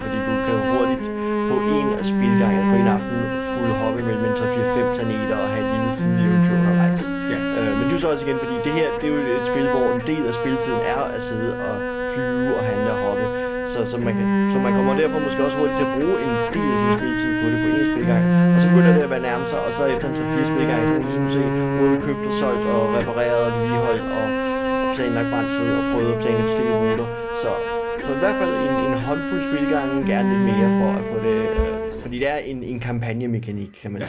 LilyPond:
\new Staff \with { instrumentName = "cello" } { \time 4/4 \tempo 4 = 60 c'4 gis4 g4 c'4 | b4 c'4 f4 cis'4 | ais4 b4 ais4 b4~ | b2 g4 c'4 |
ais8 gis8 dis'4 f4 ais4 | dis4 cis4 gis4 ais4 | c'4 cis'4 a4 ais4 | c'4 cis'4 g4 a4 | }